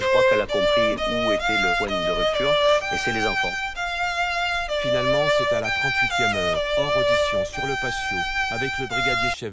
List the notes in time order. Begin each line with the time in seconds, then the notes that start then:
0.00 C5
0.49 D5
0.97 D#5
1.39 F5
1.88 D#5
2.34 D5
2.80 G5
3.75 F5
4.68 D5
5.64 G5
6.10 F5
6.32 D#5
6.55 D5
7.52 G5
8.90 F5